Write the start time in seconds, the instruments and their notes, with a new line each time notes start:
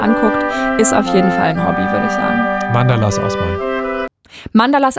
0.00 bassoon B3, clarinet D4, oboe G4, flute D5
0.50 clarinet C4, bassoon C4, flute E5
1.03 bassoon F3, oboe A4, flute F5
1.53 bassoon G3, clarinet B3, oboe G4, flute D5
3.07 clarinet G4, oboe B4
3.58 bassoon C4, oboe C5, flute E5
3.83 oboe B4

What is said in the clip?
anguckt, ist auf jeden Fall ein Hobby, würde ich sagen. Mandalas ausmalen. Mandalas